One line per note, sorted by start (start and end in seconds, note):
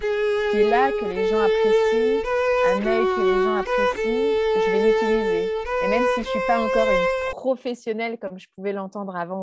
0.01 1.14 G#4
1.14 2.24 A4
2.24 2.80 B4
2.84 3.66 F#4
3.66 3.94 B4
3.95 5.65 A4
5.65 6.21 B4
6.24 7.33 C5